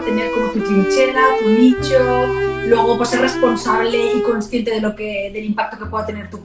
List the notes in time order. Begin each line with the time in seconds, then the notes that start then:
0.00 B4
0.58 G4
1.14 A4
1.70 G4
3.09 F4
3.33 E4
3.66 F#4
3.90 G#4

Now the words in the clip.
Tener como tu trinchera, tu nicho, luego pues ser responsable y consciente de lo que, del impacto que pueda tener tu